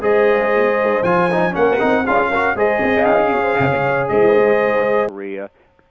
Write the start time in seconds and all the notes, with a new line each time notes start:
0.00 G#3 G#4 C5 D#5
1.03 F3 F4 G#5
1.31 D#4
1.51 A#3 C#4 A#4 F#5
1.79 C4 D#4
2.05 C#4 F4 G#4 F5
2.29 F#4 A#4
2.55 G#3 G#4 C5 D#5
2.81 C4 D#5
3.05 C#4 F5
3.31 C#5
3.42 C5
3.59 C#3 C#5
4.08 G#3 C5 D#5